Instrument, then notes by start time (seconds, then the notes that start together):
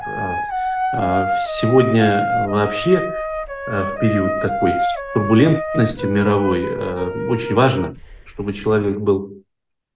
flute
0.00 G#5
0.50 F#5
0.99 F5
1.46 D#5
1.97 F5
2.47 D#5
3.47 C#5
3.96 D#5
4.46 F5
4.96 C#5
5.43 D#5
5.97 B4
6.95 A#4